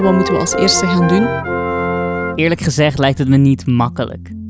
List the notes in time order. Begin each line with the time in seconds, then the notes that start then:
0.00 C4 E4 G4 C5
0.24 A#3 G4
0.48 A3 C4 C5 F5
0.71 F3 F4 A#4
0.85 A4
0.95 C4 A#4 G5
1.18 C3 E4
1.43 F3 C4 A4 F5